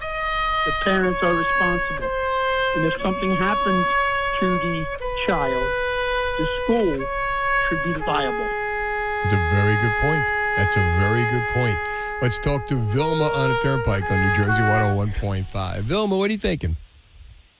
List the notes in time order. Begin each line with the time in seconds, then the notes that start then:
0.00 D#5
1.01 C#5
2.00 C5
2.98 C#5
5.00 B4
6.98 C#5
7.99 G#4
12.97 A#4
14.00 G#4
14.46 F#4